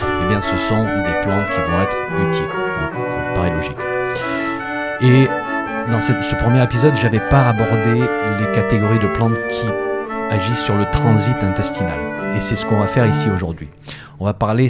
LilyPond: <<
  \new Staff \with { instrumentName = "trumpet" } { \time 4/4 \tempo 4 = 143 d''4 e''4 fis''4 e''4 | d''4 cis''2 b'4~ | b'4 d''4 e''4 fis''4 | a''4. g''8 fis''4. g''8 |
a''4 g''2 f''4 | e''2 d''2 | e''4 fis''2.~ | fis''4 e''2 fis''4 | }
  \new Staff \with { instrumentName = "trumpet" } { \time 4/4 a'2~ a'8 d''8 b'8 cis''8~ | cis''8 b'4. ais'4 fis'4~ | fis'4 b'4. a'4.~ | a'1~ |
a'4 d''4 e''4 d''4~ | d''4 cis''4 d''4 d'4 | a'1 | b'2 a'2 | }
  \new Staff \with { instrumentName = "horn" } { \time 4/4 fis'4 e'4 d'4. cis'8 | d'8 fis'8 g'4 fis'8 e'8 d'4~ | d'4 fis'4 e'4 d'4 | cis'8 d'8 e'8 cis'8 d'2 |
e'4 d'4 a'2 | ais'4 a'8 g'8 f'8 fis'8 g'4 | cis'4 d'2.~ | d'2 cis'4 a4 | }
  \new Staff \with { instrumentName = "double bass" } { \time 4/4 d'4 cis'4 d'8 b8 gis8 ais8 | b4 e4 fis4 b,4~ | b,4 b4 cis'4 d'4 | a8 b8 cis'8 a8 d'2 |
cis'4 b4 cis'4 d'4 | g4 a4 ais2 | a4 d'4 d4 d'8 cis'8 | b8 a8 g4 a4 d4 | }
>>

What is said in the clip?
eh bien ce sont des plantes qui vont être utiles. Hein. ça vous paraît logique. Et dans ce, ce premier épisode, je n'avais pas abordé les catégories de plantes qui agissent sur le transit intestinal. Et c'est ce qu'on va faire ici aujourd'hui. On va parler